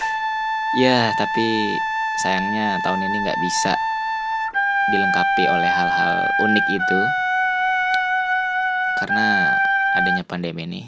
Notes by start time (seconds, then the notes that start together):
0.00 A5
4.53 G5
6.79 F#5
9.08 G5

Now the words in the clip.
ya, tapi sayangnya tahun ini nggak bisa dilengkapi oleh hal-hal unik itu karena adanya pandemi ini.